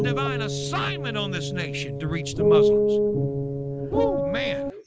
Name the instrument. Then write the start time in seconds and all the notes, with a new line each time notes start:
tuba
0.00 C#3
2.38 G#3
3.14 C#3
3.94 C#4